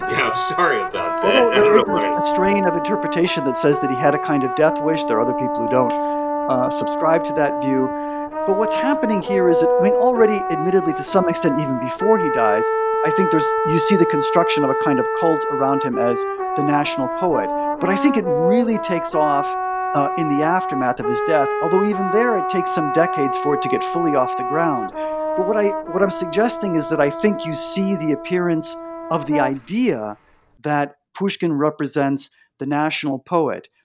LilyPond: \new Staff \with { instrumentName = "trombone" } { \time 4/4 \tempo 4 = 65 fis'4 e'4 d'4. e'8 | fis'4 d'2.~ | d'4 dis'4 b4 fis'4 | e'4 a'2.~ |
a'4~ a'16 g'8 fis'8 e'8 d'8 cis'8 b16~ | b16 e'8 fis'2 gis'4 fis'16~ | fis'2. dis'4 | e'2.~ e'8. d'16 | }